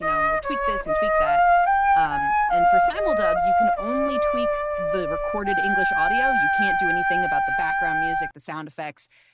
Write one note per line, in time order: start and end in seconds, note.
0.00 0.42 D#5
0.42 0.84 C#5
0.85 1.26 D#5
1.26 1.66 F5
1.66 2.07 G5
2.10 2.49 G#5
2.49 2.91 F5
2.94 3.35 D#5
3.35 3.76 F5
3.76 5.42 D5
5.42 8.31 G5